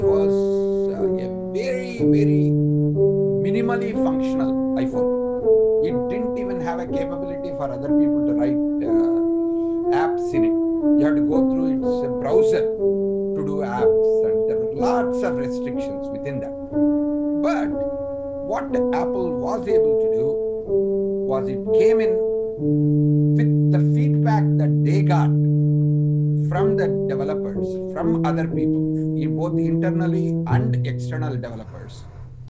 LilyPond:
\new Staff \with { instrumentName = "tuba" } { \time 4/4 \tempo 4 = 61 g4 fis4 d4 g4 | c'4 b8 a8 b4 cis'4 | d'4 e'4 f'8 e'8 d'8 c'8 | b8 a8 g4 a4 b4 |
cis'4 d'4 cis'4 b4 | a4 g4 a4 d4~ | d2. g4 | fis8 e8 dis4 e4 b,4 | }